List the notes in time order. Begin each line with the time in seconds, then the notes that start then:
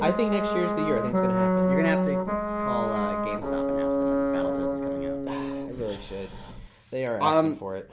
0.00 G#3
1.11 F#3
2.25 G#3
3.41 C#3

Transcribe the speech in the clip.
I think next year's the year. I think it's going to happen. You're gonna have to call uh, GameStop and ask them when Battletoads is coming out. I really should. They are asking Um, for it.